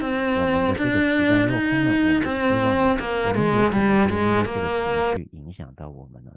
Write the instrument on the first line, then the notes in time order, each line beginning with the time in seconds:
cello
0.00 C4
0.78 D4
1.48 D#4
2.24 C4
2.99 A#3
3.34 G#3
3.72 G3
4.09 G#3
4.45 A#3